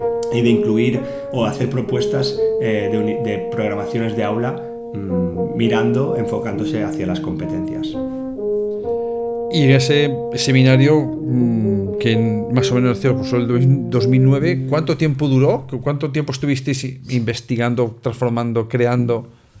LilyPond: \new Staff \with { instrumentName = "tuba" } { \time 4/4 \tempo 4 = 129 ais4 gis4 cis'4 cis4 | gis4 a4 ais2~ | ais2. b8 ais8 | gis4 ais4 dis2 |
dis'4 c'4 gis4 ais4~ | ais2. dis'4 | dis8 f8 g8 gis8 ais4 g4 | c'4 f4 g4 c4 | }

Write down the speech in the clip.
y de incluir o hacer propuestas de, programaciones de aula mmm, mirando, enfocándose hacia las competencias. Y en ese seminario, mmm, que más o menos nació pues, el 2009, ¿cuánto tiempo duró? ¿Cuánto tiempo estuvisteis investigando, transformando, creando?